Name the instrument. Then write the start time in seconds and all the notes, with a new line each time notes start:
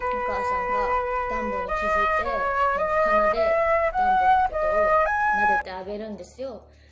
flute
0.00 B4
1.67 D#5
2.24 C#5
2.78 D#5
3.35 E5
3.92 F#5
4.51 D#5
5.05 G#5